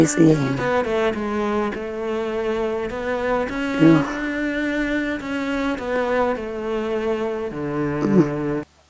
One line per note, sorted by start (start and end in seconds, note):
0.00 0.29 D4
0.33 0.57 C#4
0.57 0.84 B3
0.84 1.13 A3
1.14 1.72 G#3
1.74 2.90 A3
2.90 3.47 B3
3.49 4.04 C#4
4.04 5.19 D4
5.20 5.78 C#4
5.78 6.36 B3
6.36 7.51 A3
7.51 8.63 D3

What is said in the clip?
e se yena yo Mm.